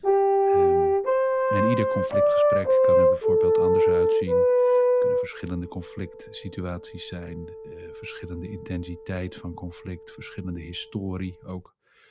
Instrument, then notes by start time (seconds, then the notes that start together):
horn
0.03 G4
1.05 C5
2.11 D5
2.65 C5
3.21 A4
4.27 B4
5.30 A4